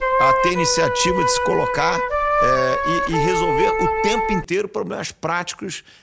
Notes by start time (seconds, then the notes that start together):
0.00 C5
0.54 B4
2.09 D5
2.57 C#5
3.11 A4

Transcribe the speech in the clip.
a ter iniciativa de se colocar é, e, e, resolver o tempo inteiro problemas práticos